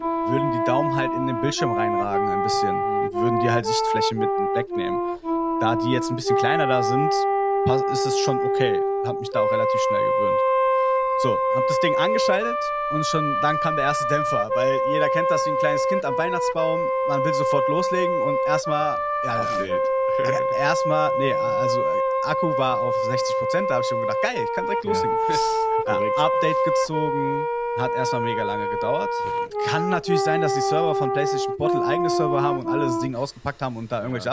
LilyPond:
\new Staff \with { instrumentName = "saxophone" } { \time 4/4 \tempo 4 = 58 e'4. f'8 g'4 f'8 a'8 | g'8 f'8 e'4 g'2~ | g'4 c''2. | d''2 c''4. b'8 |
c''2 d''4 c''4~ | c''2.~ c''8 ais'8 | a'4 c''4 ais'2~ | ais'8 gis'8 g'4. f'4 e'8 | }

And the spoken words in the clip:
würden die Daumen halt in den Bildschirm reinragen ein bisschen Mhm. und würden die halt Sichtfläche mit wegnehmen. Da die jetzt ein bisschen kleiner da sind, ist es schon okay. Hab mich da auch relativ schnell gewöhnt. So, hab das Ding angeschaltet und schon dann kam der erste Dämpfer, weil jeder kennt das wie ein kleines Kind am Weihnachtsbaum. Man will sofort loslegen und erstmal, ja, Update. ja, erstmal, nee, also äh, Akku war auf 60 Prozent, da habe ich schon gedacht, geil, ich kann direkt loslegen. Ja, Korrekt. Update gezogen, hat erstmal mega lange gedauert. Kann natürlich sein, dass die Server von PlayStation Portal eigene Server haben und alle das Ding ausgepackt haben und da irgendwelche Ja.